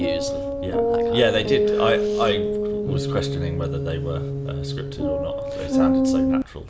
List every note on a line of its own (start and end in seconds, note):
0.00 0.71 C#4
0.72 1.44 A#3
1.44 2.86 G#3
2.86 4.99 C#3
4.99 5.70 C#4
5.70 6.42 C4